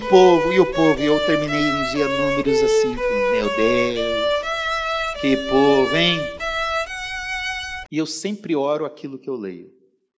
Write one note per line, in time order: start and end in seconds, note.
0.01 0.72 B4
0.72 0.96 C#5
0.97 1.46 D5
1.47 1.95 E5
1.95 2.44 C#5
2.45 2.94 A4
2.96 3.42 B4
3.42 3.91 C#5
3.95 4.42 D5
4.42 5.14 E5
5.14 6.37 D5
6.39 6.86 E5
6.86 7.84 F#5